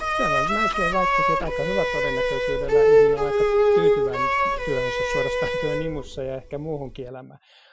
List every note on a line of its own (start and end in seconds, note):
0.00 0.48 D#5
0.48 0.72 E5
0.73 0.92 D#5
0.92 1.41 C#5
1.46 2.67 B4
2.68 3.16 A4
3.16 4.13 G#4
4.13 4.57 C#5
4.57 6.02 B4